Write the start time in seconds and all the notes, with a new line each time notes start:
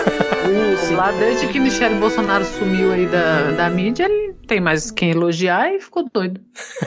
0.00 A4 D5 F#5
0.06 D4
0.26 C4
0.51 B3 D4 G5
0.82 E4
1.01 A3 F#4 C5 A5
1.52 G3 E4 B4 G5
1.77 A3
2.01 B3 F#5
2.27 E5
2.49 B2 D#4 F#5
2.75 A4
2.97 E3 G#4 E5
3.03 B3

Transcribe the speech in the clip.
Uh, O sim, Noblar, desde que Michele Bolsonaro sumiu aí da, da mídia, ele tem mais quem elogiar e ficou doido.